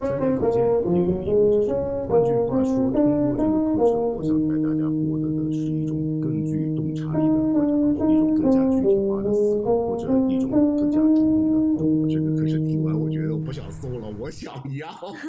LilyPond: \new Staff \with { instrumentName = "tuba" } { \time 4/4 \tempo 4 = 143 cis'8 c'8 ais4 f8 fis8 gis4 | cis'4 ais4 c'4 d'4 | dis'4 ais4 dis2~ | dis1~ |
dis4 dis'4 d'4 dis'4 | c'4 g4 gis4 ais4 | c'4 d'4 dis'2 | dis1 | }